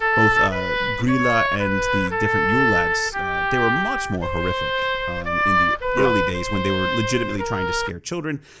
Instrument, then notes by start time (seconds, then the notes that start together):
oboe
0.00 A4
0.50 B4
1.07 C#5
1.58 B4
2.10 A4
3.12 G4
4.21 C5
5.24 D5
5.80 B4
6.33 C5
7.39 A#4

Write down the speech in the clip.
both uh, Grýla and the different Yule lads. Uh, they were much more horrific um, in the early days when they were legitimately trying to scare children,